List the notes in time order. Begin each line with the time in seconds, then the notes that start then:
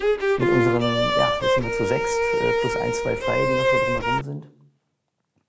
0.00 G#4
0.20 G4
0.40 F4
0.80 D5
1.40 C5
1.62 A#4
3.20 C5
4.01 A#4